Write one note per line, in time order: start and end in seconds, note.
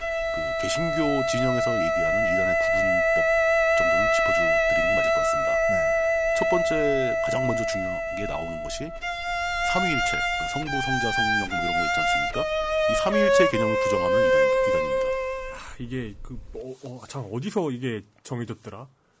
0.00 9.00 E5
9.00 10.65 F5
10.66 11.48 G5
11.50 12.32 F5
12.33 13.11 D#5
13.11 13.52 C#5
13.52 15.57 C5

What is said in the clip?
그 개신교 진영에서 얘기하는 이단의 구분법 정도는 짚어주 드리는 게 맞을 것 같습니다. 네. 첫 번째 가장 먼저 중요한 게 나오는 것이 삼위일체, 그 성부, 성자, 성령 뭐 이런 거 있지 않습니까? 이 삼위일체 개념을 부정하면 이단, 이단입니다. 아, 이게 그 어, 어, 참 어디서 이게 정해졌더라?